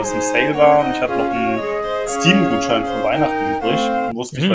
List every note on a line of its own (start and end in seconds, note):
0.00 0.51 G#3
0.00 0.54 D#4
0.00 0.53 C5
0.00 0.52 G#5
0.51 0.76 A#3
0.51 0.78 C#4
0.51 0.78 C#5
0.51 1.04 F#5
0.76 1.02 C4
0.76 1.04 D#4
0.76 1.04 D#5
1.06 1.56 C#4
1.06 1.32 F4
1.06 1.30 G#4
1.06 1.56 F5
1.30 1.58 F#4
1.30 1.81 C#5
1.56 2.08 G#3
1.56 3.08 G#4
1.56 2.06 D#5
1.82 2.07 C5
2.06 3.11 C#4
2.06 2.84 C#5
2.06 3.09 F5
2.85 3.10 C5
3.08 3.59 D#4
3.08 3.61 D#4
3.08 3.60 A#4
3.08 3.60 G5
3.60 4.12 A3
3.60 4.12 C4
3.60 4.11 C5
3.60 4.12 F5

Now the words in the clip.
es im Sale war und ich hatte noch einen Steam-Gutschein von Weihnachten übrig und wusste nicht, mhm.